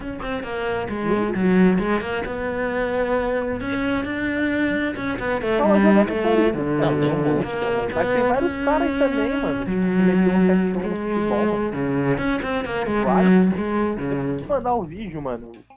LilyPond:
\new Staff \with { instrumentName = "cello" } { \time 4/4 \tempo 4 = 133 cis'8 c'8 ais4 gis4 fis4 | gis8 ais8 b2. | cis'4 d'2 cis'8 b8 | a8 g4 a4 d4.~ |
d8 ais4 b4 cis'4.~ | cis'4. fis2~ fis8 | gis2 cis4 cis'8 c'8 | ais8 gis8 fis4 gis4 cis4 | }